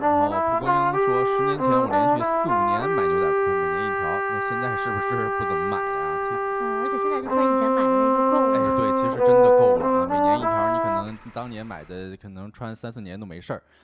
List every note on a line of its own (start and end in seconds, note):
0.00 0.30 D4
0.30 0.61 E4
0.65 0.93 F4
0.93 1.56 G4
1.57 1.89 C4
1.90 2.19 D4
2.19 2.48 E4
2.48 2.80 F4
2.81 7.23 G4
7.29 9.16 C4
9.16 9.80 B3
9.81 10.08 C4
10.08 10.39 D4
10.41 11.04 E4